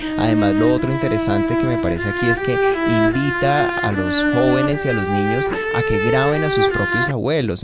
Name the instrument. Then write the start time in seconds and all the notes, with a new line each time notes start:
cello
0.00 D#4
0.78 E4
1.97 F4
2.36 G4
2.73 E4
3.12 F4
3.94 D4
4.71 G4
5.53 A4
6.32 G4
6.70 F4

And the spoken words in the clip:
Además, lo otro interesante que me parece aquí es que invita a los jóvenes y a los niños a que graben a sus propios abuelos.